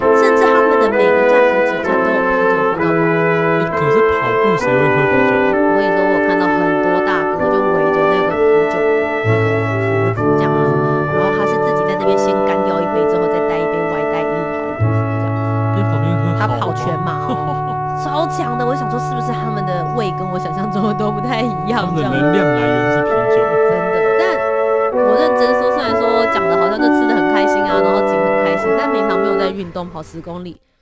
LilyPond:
<<
  \new Staff \with { instrumentName = "trumpet" } { \time 4/4 \tempo 4 = 65 a'4 b'4 a'4 b'4 | c''4 b'4 a'2 | d''4 e''2 d''4~ | d''4 e''2.~ |
e''2 d''2~ | d''1 | fis''4 e''2 d''4 | e''4 fis''4 e''2 | }
  \new Staff \with { instrumentName = "horn" } { \time 4/4 e'2~ e'8 a'8 gis'4 | a'4 g'2 fis'4 | g'4 a'4. g'8 fis'4 | a'4 b'4 a'2~ |
a'1~ | a'1 | d''2 cis''4 b'4 | a'8 g'8 fis'4 b'4 a'8 g'8 | }
  \new Staff \with { instrumentName = "trombone" } { \time 4/4 c'4 b4 c'4 e'4~ | e'4 d'2.~ | d'2 cis'4 a4 | d'1 |
cis'2 fis'2~ | fis'1 | a'2. fis'4 | e'4 d'2 cis'4 | }
  \new Staff \with { instrumentName = "tuba" } { \time 4/4 a4 gis4 fis4 e4 | a4 b8 c'8 d'2 | b4 a4 a,4 d4 | fis4 g4 a2 |
a,2 d2~ | d1 | d'4 a2 b4 | cis'4 d'4 g4 a4 | }
>>